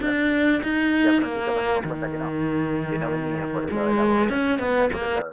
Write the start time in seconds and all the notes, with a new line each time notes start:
0.00 D4
0.63 D#4
1.21 A#3
1.83 D#3
3.70 G#3
4.29 C#4
4.59 B3
4.93 A#3